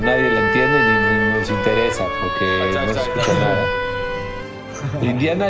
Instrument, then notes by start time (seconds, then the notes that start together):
oboe
0.01 A4
1.47 B4
1.95 C#5
2.96 B4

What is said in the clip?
nadie la entiende ni, ni nos interesa, porque no se escucha nada. Indiana